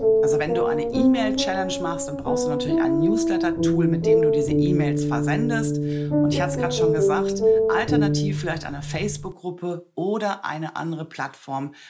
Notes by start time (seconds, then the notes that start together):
0.00 A3
0.48 A#3
0.93 C4
1.36 C#4
2.26 B3
2.67 E4
3.57 E3
4.02 A3
4.47 D3
6.10 D4
6.34 C#4
6.57 B3
6.76 A3
6.97 G3
7.39 A3
7.87 D3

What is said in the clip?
Also wenn du eine E-Mail-Challenge machst, dann brauchst du natürlich ein Newsletter-Tool, mit dem du diese E-Mails versendest. Und ich hatte es gerade schon gesagt, alternativ vielleicht eine Facebook-Gruppe oder eine andere Plattform,